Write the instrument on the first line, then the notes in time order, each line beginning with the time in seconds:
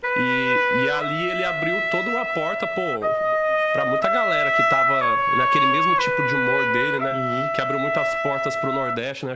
trumpet
0.03 B4
1.00 E5
3.01 D#5
4.01 E5
5.00 C#5
5.98 B4
7.00 E5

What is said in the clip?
E, e ali ele abriu toda uma porta, pô, pra muita galera que tava naquele mesmo tipo de humor dele, né? Que abriu muitas portas pro Nordeste, né?